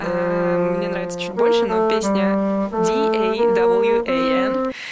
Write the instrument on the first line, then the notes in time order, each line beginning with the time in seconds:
bassoon
0.00 F3
1.35 A#3
1.67 A3
2.01 G3
2.71 A3
3.36 A#3
4.06 C4